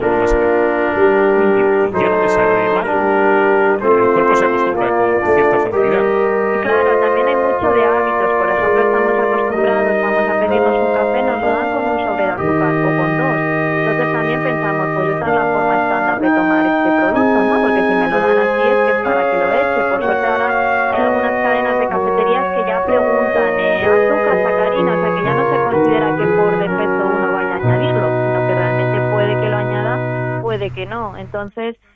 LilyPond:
<<
  \new Staff \with { instrumentName = "trumpet" } { \time 4/4 \tempo 4 = 63 ais'2 c''4 ais'4 | c''4 d''4 dis''2 | d''2 dis''4 f''4~ | f''4 dis''2. |
f''4 g''4 gis''2 | f''4 fis''8 f''8 dis''4 cis''4 | dis''2 cis''4 b'4 | ais'4 b'2. | }
  \new Staff \with { instrumentName = "horn" } { \time 4/4 f'4 g'4 a'4 g'4 | f'2 ais'4 c''4 | ais'2. c''4 | ais'1~ |
ais'2 gis'4 c''4 | cis''2~ cis''8 b'8 ais'8 cis''8~ | cis''4 b'4. ais'4 gis'8 | fis'1 | }
  \new Staff \with { instrumentName = "trombone" } { \time 4/4 d'2 dis'4 d'4 | c'4 ais8 d'8 g'4 f'4~ | f'2 dis'2 | d'4 g'2. |
d'4 dis'2 gis'4~ | gis'4 fis'2.~ | fis'8 dis'8 gis'4. f'8 fis'8 gis'8 | cis'4 dis'2. | }
  \new Staff \with { instrumentName = "tuba" } { \time 4/4 ais4 g4 fis4 g4 | a4 ais8 a8 g4 a4 | ais4 gis4 g4 gis4 | ais4 dis2. |
ais4 dis'4 c'4 gis4 | cis'4 ais4 b4 fis4 | b8 ais8 gis8 fis8 f8 cis8 dis8 f8 | fis4 b,2. | }
>>